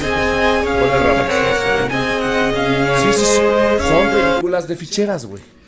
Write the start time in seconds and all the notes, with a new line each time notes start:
0.00 C4 G#4 D#5 G#5
0.62 C#4 C#5 F5
1.26 C4 A#4 F#5
1.55 A#3
1.89 C4 G#4 D#5 G#5
2.20 F#5
2.53 C#4 F5
2.86 C#5
3.15 G#3 C5 D#5
3.78 C#4 C#5 F5
4.10 C5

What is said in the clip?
de Jesús. Con el Radamés, güey. caliente, que es una mierda. Sí, sí, sí. Son películas de ficheras, güey.